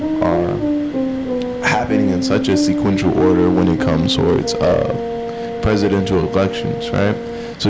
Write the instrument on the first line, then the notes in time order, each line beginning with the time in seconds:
tuba
0.00 D#4
0.30 F4
0.59 D4
0.93 C4
1.25 B3
1.88 C4
2.50 D4
3.13 D#4
3.78 C4
4.41 A#3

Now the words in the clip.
are happening in such a sequential order when it comes towards uh, presidential elections, right? So